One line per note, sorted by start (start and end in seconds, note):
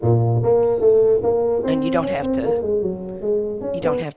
0.02 0.42 A#2
0.42 0.80 A#3
0.80 1.20 A3
1.22 1.63 A#3
1.63 2.02 C4
2.02 2.21 C#4
2.21 2.42 C4
2.43 2.61 A#3
2.61 2.82 G#3
2.82 3.21 F#3
3.21 3.60 G#3
3.60 3.81 C#4
3.83 4.03 B3